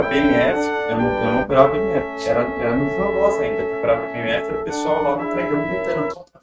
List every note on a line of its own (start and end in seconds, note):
0.00 0.49 C#4
0.00 0.50 E4
0.00 0.99 A4
0.00 0.47 G5
0.47 0.98 D4
0.47 0.96 F#5
0.54 1.47 D4
0.98 1.48 G3
0.98 1.48 B4
0.98 1.47 G5
1.47 4.68 A3
1.47 4.67 C#4
1.47 5.17 A4
1.47 4.68 E5
4.67 5.16 D4
4.67 5.66 D4
4.67 5.18 F#5
5.17 6.14 E4
5.17 5.66 G#4
5.17 6.14 E5
5.67 6.14 C#4
5.67 6.14 A#4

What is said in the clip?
a BMF, eu não, eu não operava BMF. Era, era meus avós ainda, que operava BMF, era o pessoal lá no pregão gritando. "Compra,